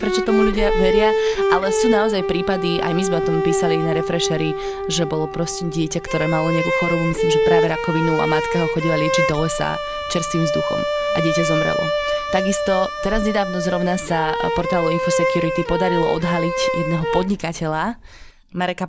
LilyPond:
\new Staff \with { instrumentName = "violin" } { \time 4/4 \tempo 4 = 111 fis'8 g'8 a'4. g'8 a'4 | g'1~ | g'2.~ g'16 c''8.~ | c''4~ c''16 a'4 ais'4.~ ais'16~ |
ais'16 c''4 d''2~ d''8.~ | d''1~ | d''2 ais'4 c''4~ | c''4 ais'4 c''4. ais'8 | }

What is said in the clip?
prečo tomu ľudia veria, ale sú naozaj prípady, aj my sme o tom písali na Refreshery, že bolo proste dieťa, ktoré malo nejakú chorobu, myslím, že práve rakovinu a matka ho chodila liečiť do lesa čerstvým vzduchom a dieťa zomrelo. Takisto teraz nedávno zrovna sa portálu Infosecurity podarilo odhaliť jedného podnikateľa, Mareka